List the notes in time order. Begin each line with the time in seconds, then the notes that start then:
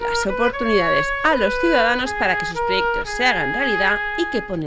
0.00 A#4
0.28 B4
0.52 C#5
1.30 B4
2.04 G#4
2.54 A#4
3.04 G#4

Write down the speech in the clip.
las oportunidades a los ciudadanos para que sus proyectos se hagan realidad y que pone